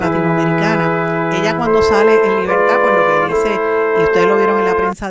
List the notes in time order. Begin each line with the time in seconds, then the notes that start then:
0.00 E3 E4 G#4 B4
1.63 A3 A4 C5
2.45 G#3 F4 B4 D5
3.28 A3 E4 A4 C5
4.12 F4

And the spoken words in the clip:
latinoamericana ella cuando sale en libertad, pues lo que dice, y ustedes lo vieron en la prensa